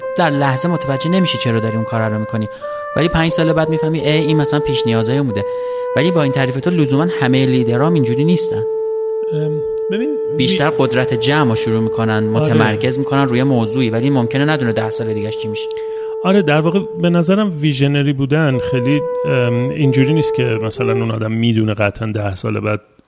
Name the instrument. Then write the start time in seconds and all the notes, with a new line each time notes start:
horn
0.00 C5
2.60 D5
3.28 C5
3.63 A#4
3.98 A4
5.27 B4
6.59 A4
18.50 B4
19.80 A4
20.75 G4